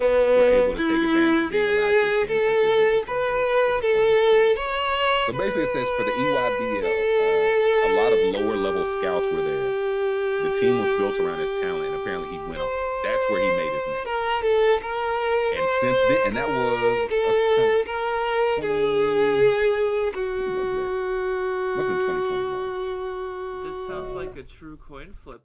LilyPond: \new Staff \with { instrumentName = "violin" } { \time 4/4 \tempo 4 = 79 b4 e'4 gis'4 a'4 | b'4 a'4 cis''4 b'4~ | b'4 a'2 g'4~ | g'1~ |
g'8 c''2 ais'8 a'8 ais'8~ | ais'8 c''4 ais'4 a'4 ais'8~ | ais'8 gis'2 fis'4.~ | fis'1 | }